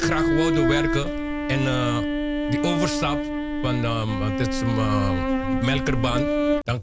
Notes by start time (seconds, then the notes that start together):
0.00 E4
1.03 D4
4.06 C4
6.13 D4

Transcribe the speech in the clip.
graag wilde werken. En eh, die overstap van het is een eh, melkerbaan. Dan